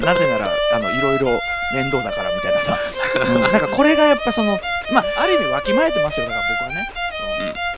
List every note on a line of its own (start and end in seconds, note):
0.01 0.43 C5
0.43 0.81 D5
0.81 1.23 E5
1.25 2.08 F5
2.08 2.92 D5
2.93 3.77 C5
3.77 4.18 D5
4.18 4.60 D#5
4.62 4.83 F5
4.84 5.02 D#5
5.02 5.64 D5
5.64 5.85 C5
5.87 6.08 D5
6.09 6.28 D#5
6.28 6.69 F5
6.69 6.90 G5
6.95 7.10 F5
7.10 7.52 D#5
7.55 7.76 F5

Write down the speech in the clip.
なぜならあのいろいろ面倒だからみたいなさ、うん。なんかこれがやっぱそのまあある意味わきまえてますよ。だから僕はね。その、うん